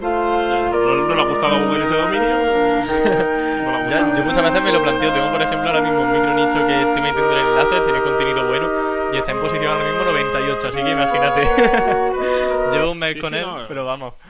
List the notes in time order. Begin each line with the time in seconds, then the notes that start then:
0.00 A3 F4 C5 F5
0.70 A#3 A#4 D5
1.07 G#3
1.43 G3 D#4 D#5
1.78 D#3
2.13 A#3 F5
2.51 D4
2.84 D#3 D#4 G5
3.57 D#4
3.93 D4
4.26 C4 C5
4.64 A#3
4.99 G#3 F5
5.69 A#3 D4 A#4
7.12 D#3 G4 D#5
8.59 D#4
9.27 G#3 G#4 C5
10.72 C#4 C#5 F5
11.08 B3
11.41 A#3 B4 F#5
11.80 F#4
12.12 B3 B4 D#5
12.49 A#4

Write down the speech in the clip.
no, no, le ha gustado a Google ese dominio, eh, pues, no le ha gustado. yo muchas veces me lo planteo. Tengo, por ejemplo, ahora mismo un micro nicho que estoy metiendo en enlaces, tiene contenido bueno y está en posición ahora mismo 98. Así que imagínate. Llevo un mes con él, pero vamos.